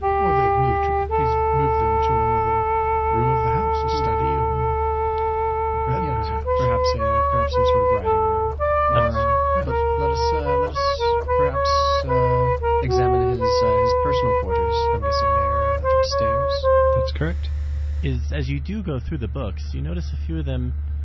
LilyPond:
\new Staff \with { instrumentName = "saxophone" } { \time 4/4 \tempo 4 = 112 g'2 a'2~ | a'1~ | a'1 | b'4 cis''4 b'4 a'4 |
d''4 cis''4 ais'4. b'8 | cis''8 ais'8 b'8 cis''4 b'4 ais'8 | fis'4 b'2 ais'4 | cis''4. c''8 cis''4 c''4 | }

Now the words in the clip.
Or they've moved. To, he's moved them to another room of the house, a study or bed, yes, perhaps. perhaps a uh, perhaps some sort of writing room. Or uh, Yes. let, let us uh, let us perhaps uh, examine his uh, his personal quarters. I'm guessing they're uh, upstairs. That's correct. is as you do go through the books, you notice a few of them